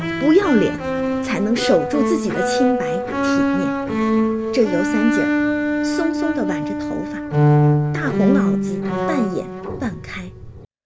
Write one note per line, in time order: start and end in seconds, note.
0.00 0.38 E4
0.43 0.79 D4
0.79 1.56 C4
1.57 1.92 B3
1.92 2.31 A3
2.32 3.09 B3
3.10 3.87 C#4
3.88 4.64 A3
4.64 7.31 D4
7.31 8.08 D3
8.10 8.87 G3
8.88 9.65 F#3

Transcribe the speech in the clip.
不要脸，才能守住自己的清白体面。这尤三姐松松的挽着头发，大红袄子半掩半开，